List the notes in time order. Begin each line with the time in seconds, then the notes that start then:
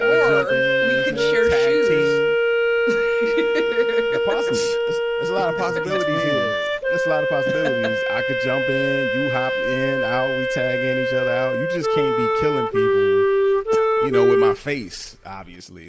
0.00 A#4
0.45 C5
1.15 A#4
5.89 D5
6.82 C5
11.81 A4
12.72 G4
13.64 A4
14.10 G4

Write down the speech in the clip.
I Or jump in. we you could I'm saying? share Tag shoes. Team. the possible. There's, there's a lot of possibilities here. There's a lot of possibilities. I could jump in. You hop in. Out. We tag in each other out. You just can't be killing people. You know, with my face, obviously.